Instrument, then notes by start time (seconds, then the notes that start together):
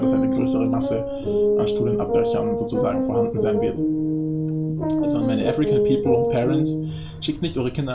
tuba
0.00 C4
0.81 C#4
1.24 G#3
2.08 A#3
2.73 B3
2.92 C4
3.12 A#3
3.35 G#3
3.53 A#3
3.73 D#3
4.80 D#4
5.00 D4
5.20 C4
5.43 A#3
5.62 G#3
6.05 A#3
6.43 D#3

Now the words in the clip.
dass eine größere Masse an Studienabbrechern sozusagen vorhanden sein wird. Also an meine African People und Parents, schickt nicht eure Kinder